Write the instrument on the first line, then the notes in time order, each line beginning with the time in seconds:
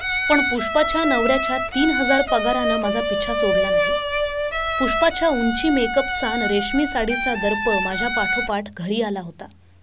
violin
0.00 F#5
0.57 E5
1.71 F#5
2.27 D#5
2.84 D5
4.51 E5
5.10 F#5
7.08 G5
7.34 A5
7.91 F#5